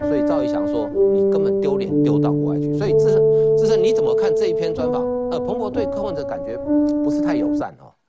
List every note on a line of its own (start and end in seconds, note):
0.00 0.93 D4
0.93 1.88 G3
1.88 2.83 D3
2.85 4.76 A3
4.76 5.71 B3
5.74 6.65 C#4
6.65 7.60 D4